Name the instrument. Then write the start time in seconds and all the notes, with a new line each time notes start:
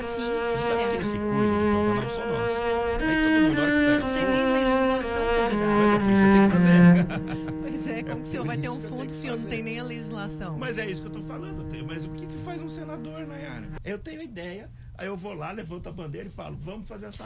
cello
0.00 A#3
1.02 G#3
2.01 A#3
3.00 D#4
3.53 D4
4.01 C4
5.01 A#3
5.50 G#3
6.00 G3
6.51 F3
7.01 D#3